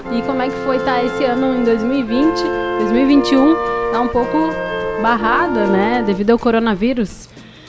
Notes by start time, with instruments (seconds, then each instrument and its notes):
0.00 bassoon F3, trombone C4, viola A4, oboe F5
2.06 bassoon A3, trombone F4, viola F4, oboe C5
3.12 bassoon A#3, oboe D5
3.64 viola A#4
4.13 bassoon F3, trombone D#4, oboe C5
4.67 viola A4
5.16 bassoon A#2, trombone D4, viola F4, oboe A#4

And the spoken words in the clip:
E como é que foi estar esse ano em 2020, 2021 é um pouco barrada, né? Devido ao coronavírus.